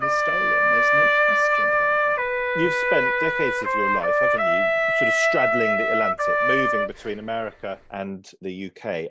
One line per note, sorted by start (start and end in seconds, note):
0.00 2.17 D5
2.17 3.64 B4
3.65 4.01 C5
4.02 4.37 D5
4.37 6.18 E5
6.18 6.91 D5